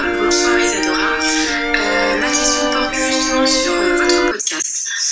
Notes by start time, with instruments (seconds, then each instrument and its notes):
0.00 cello D4, viola F4, violin A#4 F5
0.73 cello D#4, viola D#4, violin G5
1.45 cello A#3, viola D4, violin F5
1.84 violin C5
2.15 cello B3, violin D5 G5
2.90 cello C4, viola D#4, violin C5
3.62 cello D4, viola F4, violin F5
4.01 violin B4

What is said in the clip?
bonsoir Isadora. Euh, ma question porte justement sur euh, votre podcast.